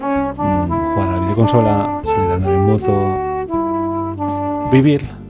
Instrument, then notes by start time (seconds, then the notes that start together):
saxophone
0.00 C#4
0.36 D4
0.67 E4
1.39 D4
2.03 A4
2.42 G4
2.77 F#4
3.46 E4
4.15 D4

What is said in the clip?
mm, jugar a la videoconsola, salir a andar en moto, vivir,